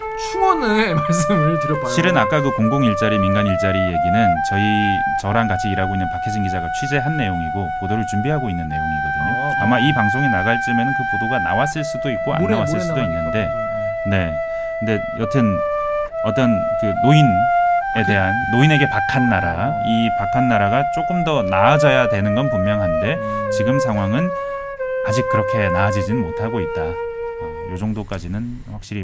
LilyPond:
\new Staff \with { instrumentName = "flute" } { \time 4/4 \tempo 4 = 69 a'4 d''4 c''4 d''4 | e''8 f''8 g''4 fis''2~ | fis''2 g''2~ | g''4. e''2~ e''8~ |
e''4. d''4 e''4 f''8~ | f''8 g''2 f''4.~ | f''8 d''4 dis''4 cis''8 c''8 cis''8~ | cis''8 c''4. ais'2 | }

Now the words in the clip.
충원의 말씀을 드려봐요. 실은 아까 그 공공 일자리, 민간 일자리 얘기는 저희 저랑 같이 일하고 있는 박혜진 기자가 취재한 내용이고 보도를 준비하고 있는 내용이거든요. 아, 아마 이 방송이 나갈 쯤에는 그 보도가 나왔을 수도 있고 안 모레- 나왔을 모레 수도 있는데. 어. 네. 근데 여튼 어떤 그 노인에 대한 노인에게 박한 나라, 어. 이 박한 나라가 조금 더 나아져야 되는 건 분명한데 음. 지금 상황은 아직 그렇게 나아지진 못하고 있다. 아, 요 정도까지는 확실히